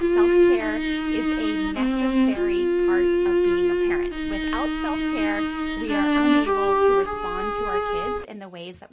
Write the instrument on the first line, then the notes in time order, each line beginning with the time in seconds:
viola
0.00 F4
0.58 D#4
1.74 C4
2.36 F4
4.11 D#4
5.89 D4
6.45 G4
7.05 G#4